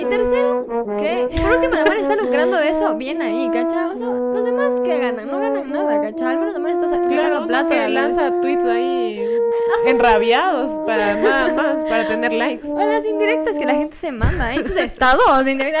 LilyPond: \new Staff \with { instrumentName = "horn" } { \time 4/4 \tempo 4 = 138 b4. ais8 gis8 b8 e'4 | dis'8 cis'8 b4 dis'4 e'4~ | e'4 b2. | cis'4 d'4 e'4 f'4~ |
f'4 e'4 f'2~ | f'4 ais'2. | dis'1~ | dis'4 d'4 dis'4 d'4 | }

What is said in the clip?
Y tercero, que por último la está lucrando de eso bien ahí, ¿cacha? O sea, los demás que ganan, no ganan nada, ¿cacha? Al menos la man está sa- sacando Claro, plata. que lanza tweets ahí O sea, enrabiados para nada más, para tener likes. O las indirectas que la gente se manda, ¿eh? sus estados de indirecta.